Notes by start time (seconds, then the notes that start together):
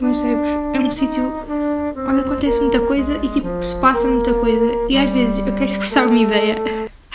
0.00 D4
0.96 D#4
1.47 D4
1.94 C4
2.45 A#3
2.96 G#3
3.42 F3
3.92 A#3
4.92 G3
5.89 A3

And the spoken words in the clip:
meu cérebro é um sítio onde acontece muita coisa e tipo se passa muita coisa. E às vezes eu quero expressar uma ideia